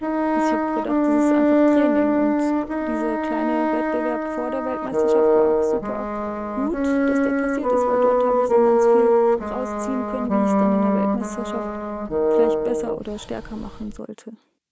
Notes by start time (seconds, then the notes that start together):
0.00 D#4
0.87 D4
2.68 D#4
4.91 D#3
5.80 G#3
6.71 C#4
7.62 B3
8.48 A#3
9.39 G#3
10.28 G3
11.19 G#3
12.08 D#3